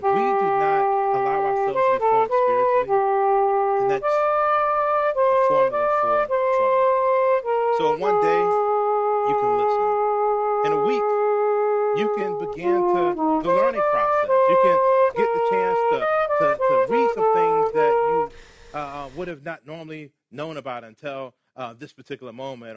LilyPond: \new Staff \with { instrumentName = "saxophone" } { \time 4/4 \tempo 4 = 105 g'2. c''8 a'8 | b'4 g'2 d''4~ | d''4 c''4 d''4 c''4~ | c''4 ais'4 gis'2~ |
gis'1~ | gis'2 f'4 dis'8 c''8 | d''4 c''4. ais'4. | dis''8 d''8 c''8 ais'8 a'4 ais'4 | }